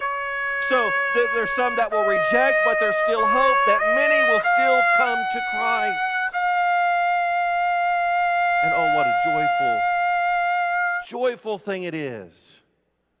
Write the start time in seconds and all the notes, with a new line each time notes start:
0.00 C#5
1.91 D#5
3.16 C#5
3.78 D#5
4.43 F5
5.05 F#5
6.32 F5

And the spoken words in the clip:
So there's some that will reject, but there's still hope that many will still come to Christ. And oh, what a joyful, joyful thing it is